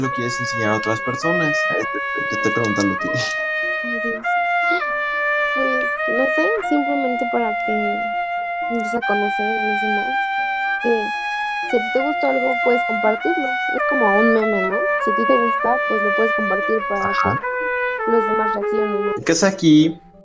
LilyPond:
\new Staff \with { instrumentName = "trumpet" } { \time 4/4 \tempo 4 = 100 cis''2 dis''4 cis''4~ | cis''4 dis''2 f''4 | d''2 dis''4 f''4~ | f''2. g''4~ |
g''2 gis''4. fis''8 | f''2 fis''4 d''4 | e''8 d''8 cis''4 d''2 | cis''4 b'4 a'4 gis'4 | }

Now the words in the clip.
lo quieres enseñar a otras personas? te estoy preguntando a ti. Pues no sé, simplemente para que empieces a conocer a los demás. Que si a ti te gustó algo, puedes compartirlo. Es como un meme, ¿no? Si a ti te gusta, pues lo puedes compartir para que los demás reaccionen, ¿no? ¿Qué es aquí